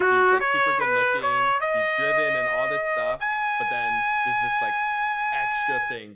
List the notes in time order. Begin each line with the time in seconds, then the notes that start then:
0.00 F#4
0.40 C#5
0.80 B4
1.22 C#5
1.60 D#5
3.19 G#5